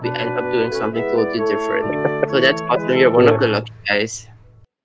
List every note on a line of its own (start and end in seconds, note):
0.00 0.42 B2
0.00 0.69 D4
0.00 0.91 F#4
0.00 0.93 B4
0.42 0.65 B3
0.68 0.91 A3
0.68 0.93 C#4
0.91 1.36 G#3
0.91 1.36 B3
0.91 1.81 E4
0.91 1.16 E5
1.17 1.38 D5
1.36 1.81 A3
1.36 2.73 A3
1.36 1.81 C#5
1.81 2.30 D3
1.81 2.26 F#4
1.81 2.27 D5
2.28 3.18 E3
2.28 3.65 E4
2.28 2.73 C#5
2.74 3.19 G#3
2.74 2.94 B4
2.94 3.63 A4
3.18 3.64 A2
3.18 3.64 C#4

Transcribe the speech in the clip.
We end up doing something totally different. So that's awesome. You're one yeah, of the lucky guys.